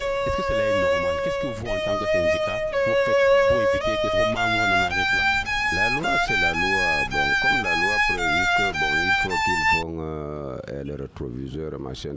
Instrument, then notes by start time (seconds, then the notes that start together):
violin
0.00 C#5
1.65 D#5
2.72 C#5
3.80 D#5
4.36 F5
4.90 G5
5.45 G#5
6.03 F5
6.27 G5
6.53 G#5
7.10 G5
7.64 G#5
8.17 F5
8.73 G5
9.30 A5